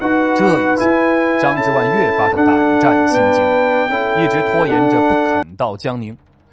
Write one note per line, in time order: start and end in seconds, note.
0.00 0.79 D#4
0.00 0.76 F#4
0.00 1.56 B4
0.00 0.78 F#5
0.76 2.32 E4
0.76 1.54 E4
0.76 1.56 G#5
1.54 2.32 C#4
1.54 3.11 A4
1.54 2.34 A5
2.35 3.90 D4
2.35 3.10 D4
2.35 3.13 F#5
3.10 3.88 B3
3.10 3.88 B4
3.10 4.67 G5
3.89 4.67 C#4
3.89 4.68 E4
3.89 5.43 A4
4.67 5.43 D4
4.67 5.43 F#5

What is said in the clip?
这一下，张之万越发的胆战心惊了，一直拖延着不肯到江宁。